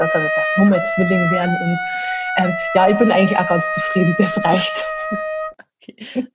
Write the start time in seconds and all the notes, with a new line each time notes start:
0.00 D#5
0.73 E5
1.43 F#5
2.44 E5
2.78 D#5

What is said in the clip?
dass er das nur mehr Zwilling werden. Und ähm, ja, ich bin eigentlich auch ganz zufrieden, das reicht. Okay,